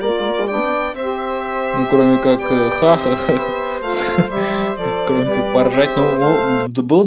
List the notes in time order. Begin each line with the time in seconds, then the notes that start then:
0.00 A#3 F4 A#4 D5
0.46 B3 D4 D5 G5
0.93 C4 C5 E5
1.00 G4
2.38 B3 D5 G5
2.85 C4 C5 E5
3.36 B3
3.80 A3 F4 F5
4.29 G3 G4 E5
4.76 F3 A4 D5
5.24 G3 G4 B4
5.70 C4 C5 E5
5.94 B3
6.20 A3 A4 F5